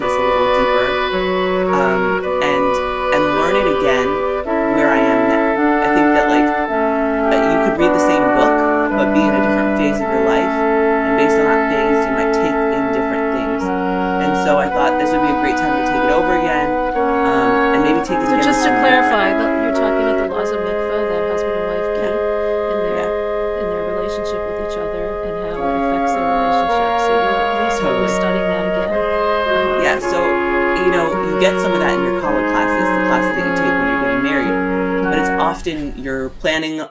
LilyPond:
<<
  \new Staff \with { instrumentName = "flute" } { \time 4/4 \tempo 4 = 54 d''4 cis''4 d''2 | e''4 fis''4 e''4 d''4 | e''1~ | e''16 fis''2.~ fis''8.~ |
fis''16 gis''8 fis''8 e''4 dis''4.~ dis''16~ | dis''2. f''4~ | f''4 dis''2 cis''4~ | cis''4 c''4 cis''4 ais'4 | }
  \new Staff \with { instrumentName = "oboe" } { \time 4/4 b'4. ais'8 b'2 | a'2~ a'8 g'8 fis'4 | b'4 a'2.~ | a'16 ais'4 b'2 cis''8.~ |
cis''16 gis'4. ais'8 c''4.~ c''16~ | c''2. cis''4~ | cis''2 c''4 gis'4 | ais'4 gis'2~ gis'8 fis'8 | }
  \new Staff \with { instrumentName = "clarinet" } { \time 4/4 fis'2. g'4 | e'4 d'4 cis'4 d'4~ | d'4 cis'2.~ | cis'4~ cis'16 dis'2 cis'8.~ |
cis'16 dis'4 e'8 fis'8 gis'4.~ gis'16~ | gis'1 | ais'2 gis'8 fis'8 f'4 | fis'8 f'8 dis'4 cis'2 | }
  \new Staff \with { instrumentName = "bassoon" } { \time 4/4 b4 fis4 b2 | cis'4 d'4 a4 b8 a8 | g4 a2.~ | a16 fis4 b2 ais8.~ |
ais16 c'4 cis'4 gis4.~ gis16~ | gis2. cis'8 c'8 | ais8 gis8 fis4 gis4 cis4 | fis4 gis8 fis8 f8 cis8 fis4 | }
>>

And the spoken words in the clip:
this a little deeper, um, and and learn it again where I am now. I think that like uh, you could read the same book but be in a Mhm. different phase of your life and based on that phase you might take in different things and so i thought this would be a great time to take it over again um, and maybe take it So just to clarify, the, you're talking about the laws of mikvah that husband and wife Yeah. keep in their in their relationship with each other and how it affects their relationship. So you were recently Totally. studying that again. Uh-huh. yeah so you know you get some of that in your college classes the classes that you take when you're getting married Mhm. but it's often you're planning